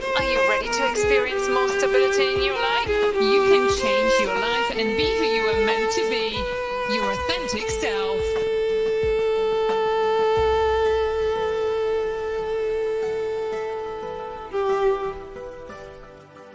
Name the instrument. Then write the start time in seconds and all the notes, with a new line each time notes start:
violin
0.00 C5
0.64 A#4
0.95 G#4
1.29 G4
2.54 A#4
2.86 G#4
3.13 G4
3.79 C5
4.25 A#4
4.73 A4
6.32 B4
7.60 A4
14.50 G4